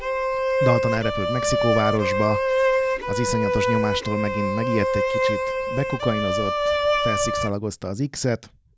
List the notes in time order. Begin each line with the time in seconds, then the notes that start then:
0.00 C5
1.01 D5
1.99 C5
3.01 B4
4.03 C5
5.99 D5